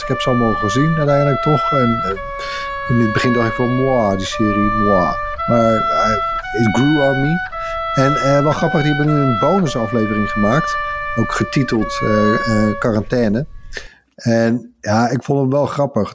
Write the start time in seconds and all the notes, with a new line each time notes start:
0.00 D5
1.07 E5
2.15 C#5
4.31 D5
5.37 E5
6.42 F#5
7.51 E5
8.56 F#5
9.07 E5
9.64 D5
11.79 C#5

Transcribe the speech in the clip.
Ik heb ze allemaal gezien uiteindelijk toch. En in het begin dacht ik van, moi, die serie, moi. Maar it grew on me. En uh, wel grappig, die hebben nu een bonusaflevering gemaakt. Ook getiteld Quarantaine. En ja, ik vond hem wel grappig.